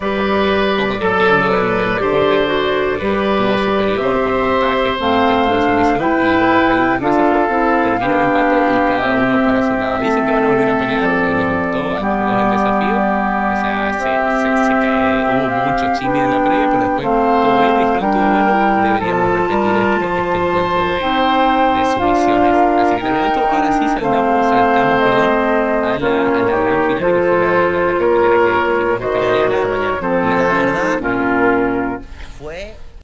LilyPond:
<<
  \new Staff \with { instrumentName = "flute" } { \time 4/4 \tempo 4 = 60 d''1 | e''4 f''4 g''4 f''4~ | f''4 e''2 d''4~ | d''2 e''4. f''8 |
g''4 f''4 g''4 a''4~ | a''4 g''4 f''4 g''4 | f''4 dis''4 cis''4 c''4 | cis''4 dis''8 cis''8 c''4 ais'4 | }
  \new Staff \with { instrumentName = "oboe" } { \time 4/4 b'4 a'8 b'8 c''4 b'4 | c''2 b'4 a'4 | g'2 a'2 | g'1~ |
g'4 c''4 ais'4 a'8 ais'8 | c''2~ c''8 ais'4. | c''2 f'8 g'8 a'4 | ais'4 c''8 ais'8 a'4 f'4 | }
  \new Staff \with { instrumentName = "clarinet" } { \time 4/4 g'4 a'4 g'8 fis'8 g'4~ | g'4 c'8 d'8 e'4 f'8 e'8 | d'4 c'2. | b2 c'2 |
d'4 c'4 d'8 e'8 f'4~ | f'4 dis'4 f'4 dis'8 d'8 | c'2 cis'8 dis'8 f'4~ | f'4 fis'4 c'8 cis'16 dis'16 cis'4 | }
  \new Staff \with { instrumentName = "bassoon" } { \time 4/4 g4 fis4 d4 g4 | c'4 a4 e'4 d'8 c'8 | b4 c'4 a4 f4 | g2 c'2 |
b4 a4 g4 f8 g8 | f4 c'4 d'4 dis'4 | a2 ais4 f4 | ais4 dis4 f4 ais,4 | }
>>